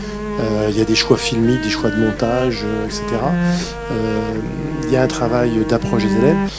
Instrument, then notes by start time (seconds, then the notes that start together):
cello
0.00 G#3
0.71 A#3
1.44 D#4
1.80 D4
2.19 C4
2.52 A#3
2.90 G#3
3.23 F3
3.62 A#3
4.35 D#3
5.80 G3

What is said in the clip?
Euh, il y a des choix filmiques, des choix de montage, euh, etc. il y a un travail d'approche des élèves,